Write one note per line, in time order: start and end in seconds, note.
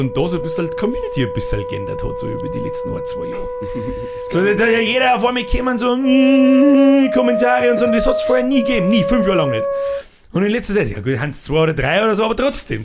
0.00 6.00 B4
6.01 7.01 C#5
7.02 8.51 D#5
8.51 10.01 C#5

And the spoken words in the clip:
und da so ein bisschen die Community ein bisschen geändert hat, so über die letzten ein, zwei Jahre. so, da, da ja jeder auf einmal kämen so mm, Kommentare und so, und das hat es vorher nie gegeben, nie, fünf Jahre lang nicht. Und in letzter Zeit, ja gut, haben es zwei oder drei oder so, aber trotzdem,